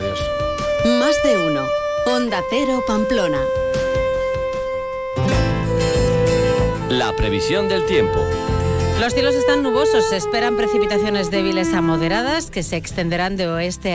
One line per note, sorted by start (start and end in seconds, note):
0.00 2.26 D5
2.28 5.67 C5
5.67 6.79 B4
6.79 9.05 A4
9.09 9.63 B4
9.63 10.19 A4
10.19 11.32 G#4
11.32 12.45 E4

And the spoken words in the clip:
Adiós. Más de uno. Onda Cero Pamplona. La previsión del tiempo. Los cielos están nubosos, se esperan precipitaciones débiles a moderadas que se extenderán de oeste